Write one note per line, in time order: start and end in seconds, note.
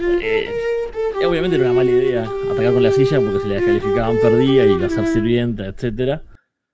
0.00 0.22 F4
0.22 0.45 A4
0.45 0.90 A#4
0.93 1.13 A4
1.13 1.35 G4
1.35 2.23 F#4
2.25 3.57 G4
3.57 3.79 F4
3.80 4.03 G4
4.04 4.46 A4
4.46 4.79 G4
4.79 4.88 F4
4.88 5.33 E4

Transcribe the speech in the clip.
eh, obviamente era una mala idea atacar con la silla porque si la descalificaban perdía y iba a ser sirvienta, etc.